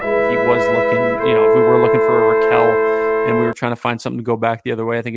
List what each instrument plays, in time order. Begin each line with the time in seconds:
0.00 tuba G#3, trombone E4, horn B4, trumpet E5
1.19 tuba A3, horn A4, trumpet C5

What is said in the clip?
he was looking, you know, if we were looking for a Rakell and we were trying to find something to go back the other way, I think